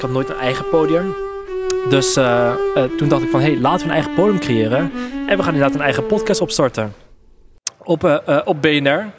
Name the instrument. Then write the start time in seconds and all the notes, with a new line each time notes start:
viola
0.00 G4
1.47 F#4
2.14 G4
2.88 E4
3.64 D4
4.70 C#4
4.92 B3
5.10 C#4
5.81 A3